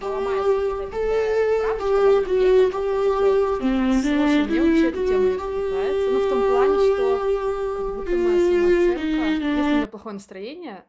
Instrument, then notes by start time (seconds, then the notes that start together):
viola
0.01 G4
0.92 A4
1.79 G4
2.26 F#4
2.72 G4
3.59 C4
4.03 D4
4.48 E4
4.93 F#4
5.38 G4
8.06 F4
8.96 D#4
9.40 D4